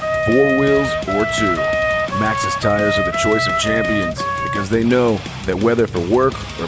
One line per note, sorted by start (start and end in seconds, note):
0.00 1.03 D#5
1.06 1.56 E5
1.56 2.08 D#5
2.09 2.61 C#5
2.62 3.11 D#5
3.11 3.62 E5
3.62 4.14 D#5
4.16 4.68 C#5